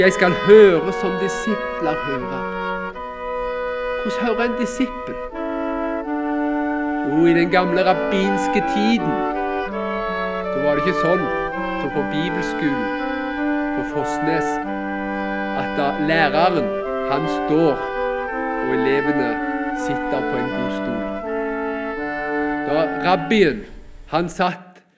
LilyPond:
<<
  \new Staff \with { instrumentName = "flute" } { \time 4/4 \tempo 4 = 82 dis''4 fis''4 dis''4 cis''4 | dis''2.~ dis''16 e''8.~ | e''16 fis''2 d''4 g''8.~ | g''16 fis''4 e''4 d''4 g''8.~ |
g''2. fis''4 | g''2 d''4 e''8 fis''8 | g''2 fis''2 | e''2 fis''2 | }
  \new Staff \with { instrumentName = "oboe" } { \time 4/4 b'4 cis''4. b'8 ais'4 | b'2.~ b'16 a'8.~ | a'2~ a'16 b'4.~ b'16~ | b'16 a'8 b'8 cis''4 d''4. c''16~ |
c''16 b'2~ b'8. a'4 | b'2. c''4 | b'4 a'2 b'4~ | b'4 a'2. | }
  \new Staff \with { instrumentName = "clarinet" } { \time 4/4 gis'4 fis'2.~ | fis'2.~ fis'16 e'8.~ | e'16 d'2~ d'8 cis'8 d'8 e'16~ | e'16 fis'8 g'8 a'2 g'8 e'16~ |
e'16 d'2.~ d'8.~ | d'2 g'2~ | g'4 e'4 d'2~ | d'4 cis'4 d'4 cis'4 | }
  \new Staff \with { instrumentName = "bassoon" } { \time 4/4 gis4 ais4 b4 fis4 | b2.~ b16 cis'8.~ | cis'16 d'4. cis'8 b8 a8 b8 cis'16~ | cis'16 d'4 g8 fis4 d8 e8 fis16~ |
fis16 g8 a8 b8 c'8 d'8. d4 | g2. c'8 d'8 | e'8 b8 c'8 a8 d'8 cis'8 b8 a8 | g4 a4 d2 | }
>>